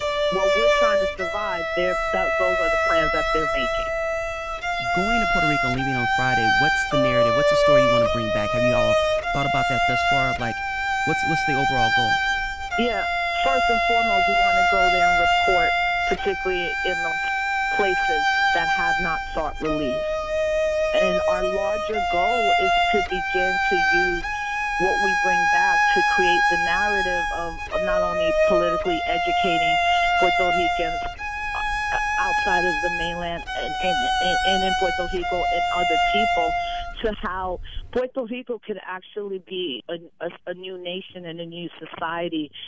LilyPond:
\new Staff \with { instrumentName = "violin" } { \time 4/4 \tempo 4 = 52 d''4 e''2. | f''4 g''4 d''4 dis''4 | f''4 g''2 f''4~ | f''2 g''2~ |
g''4 dis''2 f''4 | g''4 gis''2. | dis''4 f''2 gis''4~ | gis''4 fis''4. f''4. | }